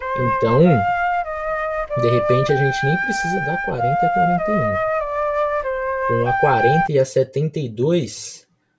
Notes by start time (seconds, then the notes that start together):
0.00 C5
0.64 F5
1.24 D#5
1.89 D5
2.48 G5
3.77 F5
4.38 D#5
4.99 D5
5.62 C5
6.25 G5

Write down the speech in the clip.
Então, de repente, a gente nem precisa dar 40 e a 41. Com a 40 e a 72,